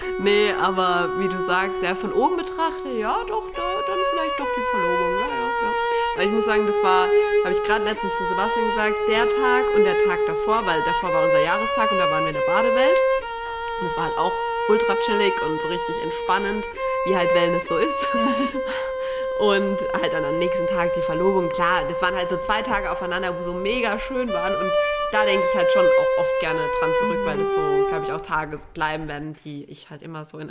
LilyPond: \new Staff \with { instrumentName = "violin" } { \time 4/4 \tempo 4 = 68 fis'1 | cis''4 b'4 ais'4 gis'4~ | gis'4 ais'4 gis'2 | ais'8 c''8 cis''4 c''4 ais'4~ |
ais'2. c''4 | cis''4 c''2.~ | c''2.~ c''8 d''8~ | d''8 c''4. b'4 g'4 | }